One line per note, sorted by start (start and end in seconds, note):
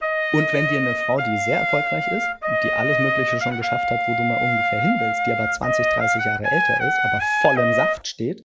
0.01 1.17 D#5
1.17 2.37 F5
2.41 3.40 D#5
3.40 3.50 F5
3.51 3.61 F#5
3.61 5.61 F5
5.62 6.00 D#5
6.00 6.19 F5
6.19 6.39 F#5
6.43 6.79 G#5
6.79 7.19 F#5
7.19 7.56 G#5
7.56 7.96 D#5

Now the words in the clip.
Und wenn dir eine Frau, die sehr erfolgreich ist, die alles Mögliche schon geschafft hat, wo du mal ungefähr hin willst, die aber 20, 30 Jahre älter ist, aber voll im Saft steht,